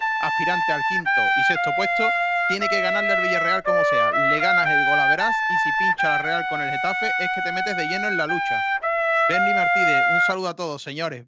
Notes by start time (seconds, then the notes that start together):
0.00 A5
1.04 G5
1.54 F5
2.59 E5
3.64 D5
4.12 E5
4.39 F5
4.65 G5
5.18 A5
5.97 G5
6.23 F#5
8.28 G5
8.81 E5
9.31 F5